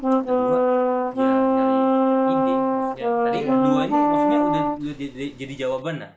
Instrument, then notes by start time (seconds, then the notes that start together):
saxophone
0.00 C4
0.24 B3
1.13 C4
2.97 A#3
3.43 C4
3.88 D4